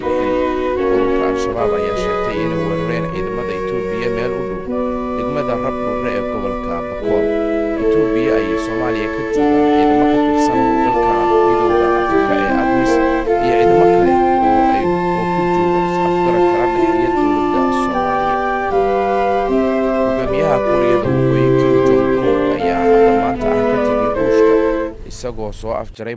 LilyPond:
<<
  \new Staff \with { instrumentName = "flute" } { \time 4/4 \tempo 4 = 77 b'4 cis''4 dis''4 cis''4~ | cis''2 d''2~ | d''4 e''4 cis''2 | fis''4 a''2 g''4~ |
g''4 f''4 g''4 a''4~ | a''2. g''4 | f''4 e''4 d''4 c''4~ | c''4 f''4 e''8 d''8 c''4 | }
  \new Staff \with { instrumentName = "viola" } { \time 4/4 fis'2 b'2 | ais'2 b'2~ | b'2 a'2~ | a'2 d''2 |
c''4 a'4 c''2~ | c''2 d''2 | b'4 c''4 b'4 g'4~ | g'4 a'4 b'4 a'4 | }
  \new Staff \with { instrumentName = "viola" } { \time 4/4 dis'4 cis'4 gis'2 | fis'1~ | fis'4 e'2. | d'4. e'8 f'4. e'16 d'16 |
e'4 f'4. e'8 f'4~ | f'2. g'4~ | g'2~ g'8 f'8 e'4~ | e'8 d'8 c'4 b4 e'4 | }
  \new Staff \with { instrumentName = "tuba" } { \time 4/4 b4 ais4 gis8 fis8 e4 | fis2 b2~ | b4 gis4 a2 | d'4. c'8 ais8 a8 ais8 g8 |
c'8 ais8 a8 f8 c'4 f4~ | f4 f'8 e'8 d'8 c'8 b4 | g4 c'4 g4 c4 | c'8 ais8 a4 gis4 a4 | }
>>